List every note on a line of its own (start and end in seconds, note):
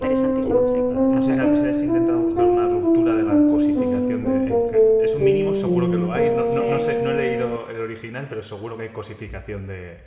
0.01 0.48 C4
0.49 0.94 B3
0.94 1.41 C4
1.41 1.88 D4
1.88 2.35 E4
2.36 2.82 F4
2.82 3.29 E4
3.29 3.75 D4
3.75 4.22 B3
4.24 4.48 C4
4.49 4.72 A#3
4.72 5.19 A3
5.19 5.65 G3
5.65 6.12 F3
6.15 7.56 A#3